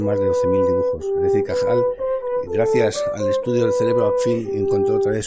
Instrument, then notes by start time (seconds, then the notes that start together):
horn
0.00 B4
0.99 G4
1.47 B4
1.98 C5
2.21 B4
2.47 A4
2.93 D5
3.18 C5
3.42 B4
4.44 G4